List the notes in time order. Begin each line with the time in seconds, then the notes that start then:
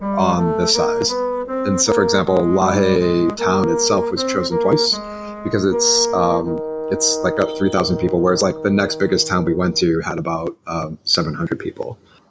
0.00 G3
0.36 A3
0.72 A#3
1.07 B3
1.46 C4
1.85 A#3
2.25 G#3
2.61 G3
2.99 G#3
3.38 A#3
4.16 C4
4.50 A#3
4.91 G#3
5.70 A#3
6.42 D#3